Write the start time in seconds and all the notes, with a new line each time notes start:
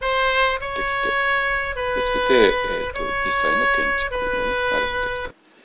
0.01 C5
0.60 C#5
1.75 B4
2.94 C#5
4.10 B4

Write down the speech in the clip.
できてでそれで、えーと、実際の建築のねあれもできて。